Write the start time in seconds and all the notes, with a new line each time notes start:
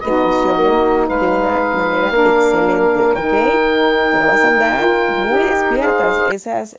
0.00 B3 D#4 F#4 D#5
0.56 A#3
1.07 G#3 B4 F5
2.10 A#3 D4 A#4
3.14 D#4 G5
3.21 D#3
4.76 F4
5.27 D#4 G4
5.78 G#4 C5 F5